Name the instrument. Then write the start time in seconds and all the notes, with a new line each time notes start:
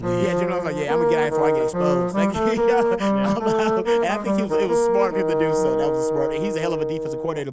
bassoon
0.02 F3
0.87 A#3
1.28 D#3
1.72 F3
2.12 G3
2.33 A3
2.55 A#3
2.98 G3
3.38 A3
3.84 A#3
4.06 G#3
4.24 G3
4.48 D#3
4.67 A#3
5.09 D#3